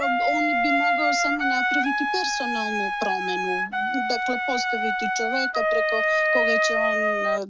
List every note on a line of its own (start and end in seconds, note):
0.00 1.38 F5
1.39 1.83 F#5
1.83 3.68 G#5
3.71 5.53 F#5
5.53 7.38 D#5